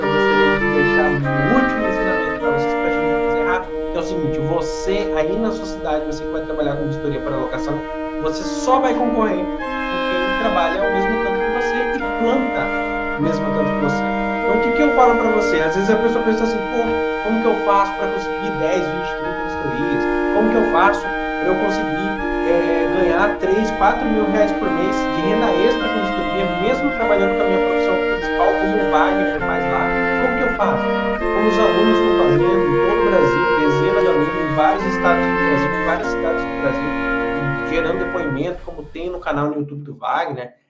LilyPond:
<<
  \new Staff \with { instrumentName = "trumpet" } { \time 4/4 \tempo 4 = 50 d''4 dis''4 f''4 g''4~ | g''1 | gis''4 g''4 f''4 dis''8 f''8~ | f''4 g''2. |
gis''4. g''4 gis''4 g''8~ | g''4. f''2 g''8~ | g''8 f''4 dis''4. cis''8 c''8 | cis''4 c''4 ais'2 | }
  \new Staff \with { instrumentName = "oboe" } { \time 4/4 ais'8 a'8 g'8 a'8 ais'2~ | ais'1 | c''4 g'8 gis'8 ais'2~ | ais'1~ |
ais'1~ | ais'8 c''2 ais'4.~ | ais'8 a'4 ais'8 c''4 ais'4~ | ais'4 a'4 f'2 | }
  \new Staff \with { instrumentName = "viola" } { \time 4/4 g'8 f'8 dis'4 d'4 dis'4~ | dis'1~ | dis'2 d'4 dis'4~ | dis'8 d'8 dis'2.~ |
dis'8 f'4 dis'4 f'4 dis'8~ | dis'2~ dis'8 d'4 dis'8 | d'8 c'4 ais8 f'2 | fis'8 dis'8 c'8 cis'16 dis'16 cis'2 | }
  \new Staff \with { instrumentName = "bassoon" } { \time 4/4 g4 c'4 ais4 dis4~ | dis2 dis'4 d'4 | c'4 ais4 gis4 g4 | ais4 dis2~ dis8 dis'8~ |
dis'8 d'4 dis'4 d'4 dis'8 | d'8 c'8 ais8 gis8 f8 ais4 dis8~ | dis8 f4 g8 a4 ais4 | dis4 f4 ais,2 | }
>>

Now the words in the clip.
Eu gostaria de deixar o último ensinamento para vocês, para a gente encerrar, que é o seguinte: você aí na sua cidade, você que vai trabalhar com vistoria para locação, você só vai concorrer com quem trabalha o mesmo tanto que você e planta mesmo tanto que você. Então, o que, que eu falo para você? Às vezes a pessoa pensa assim, pô, como que eu faço para conseguir 10, 20, 30 vistorias? Como que eu faço para eu conseguir é, ganhar 3, 4 mil reais por mês de renda extra com vistoria, mesmo trabalhando com a minha profissão principal, como o Wagner faz lá. Como que eu faço? Como os alunos estão fazendo em todo o Brasil, dezenas de alunos em vários estados do Brasil, em várias cidades do Brasil, gerando depoimento, como tem no canal no YouTube do Wagner.